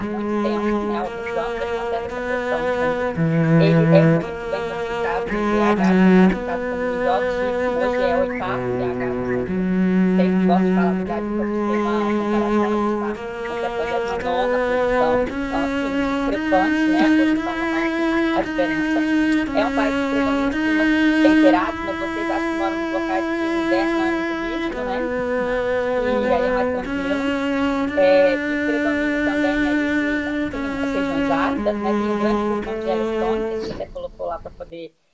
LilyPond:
\new Staff \with { instrumentName = "cello" } { \time 4/4 \tempo 4 = 57 gis4 ais4 b4 e4 | ais4 gis8 fis8 b2 | b,4 fis4. gis4.~ | gis8 ais4 b4 cis'4 dis'8~ |
dis'8 e'4 dis'4 cis'4 dis'8~ | dis'8 e'2. b8~ | b4. cis'4 d'4.~ | d'4 cis'4 gis4 a4 | }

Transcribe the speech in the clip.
muito tempo, né? Há alguns anos ele conserva essa posição no mundo. Ele é muito bem classificado no IDH, sendo classificado como nível altíssimo. Hoje é oitavo IDH do mundo. Sempre gosto de falar do Brasil para a gente ter uma comparação. A gente está na 79 posição. Então, assim, discrepante, né? A posição no ranking, a diferença. É um país que predomina os climas temperados, mas vocês acham que moram nos locais que o inverno não é muito rígido, né? Não. E aí é mais tranquilo. É, e predomínio também aí de. Tem as regiões áridas, né? Tem o grande vulcão de Yellowstone, que a gente até colocou lá para poder,